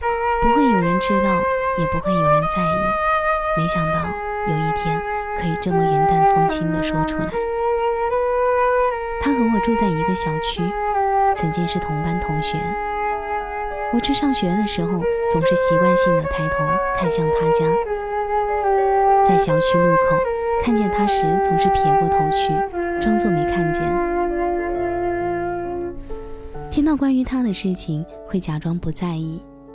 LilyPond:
\new Staff \with { instrumentName = "flute" } { \time 4/4 \tempo 4 = 74 ais'4 c''4. d''8 dis''4~ | dis''4 gis'2 g'4 | dis'4 ais'4 b'4 ais'4~ | ais'4 gis'8 g'8 gis'2~ |
gis'2~ gis'8 ais'8 c''4 | cis''4 ais'4 gis'4 g'4 | c''4 ais'8 gis'8 g'2 | f'1 | }